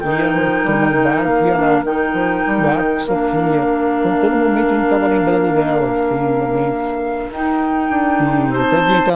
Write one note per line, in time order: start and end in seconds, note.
0.00 0.33 D#3
0.00 1.53 D#4
0.00 8.50 A#4
0.00 1.21 G5
0.34 0.63 F3
0.63 0.91 G3
0.91 1.22 D#3
1.22 1.83 A#3
1.22 1.82 F5
1.53 1.84 D4
1.83 2.13 D#3
1.83 3.06 D#4
1.83 3.06 G5
2.13 2.43 F3
2.46 2.74 G3
2.74 3.04 D#3
3.05 7.30 A#3
3.05 7.33 D4
3.05 7.31 F5
7.31 7.89 D#4
7.31 9.10 D#4
7.31 8.53 G5
7.89 8.49 D4
8.49 9.09 C4
8.49 9.10 C5
8.49 9.10 A5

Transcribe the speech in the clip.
Ia tomar um barco, via lá barco Sofia. Então, todo momento a gente estava lembrando dela, assim, momentos. E até de entrar